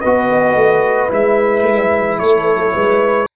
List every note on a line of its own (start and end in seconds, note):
0.00 0.55 B3
0.00 1.09 F#4
0.00 2.18 B4
0.00 1.10 D#5
0.55 1.09 A3
1.09 2.19 G#3
1.09 3.26 E4
1.09 2.18 E5
2.18 2.74 A3
2.18 2.74 A4
2.18 3.26 C#5
2.74 3.26 G#3
2.74 3.26 B4